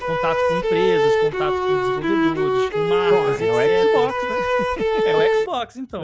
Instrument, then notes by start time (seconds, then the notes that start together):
violin
0.00 B4
0.62 A4
1.32 F#4
2.02 E4
2.35 F#4
2.71 G#4
3.39 A4
4.08 B4
4.78 A4